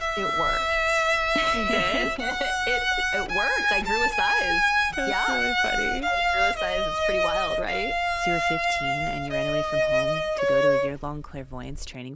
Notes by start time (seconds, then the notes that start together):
0.00 E5
2.19 F#5
3.28 G#5
3.85 A5
4.12 G#5
4.92 F#5
6.01 F5
6.56 D#5
7.68 F5
9.30 D#5
10.38 C#5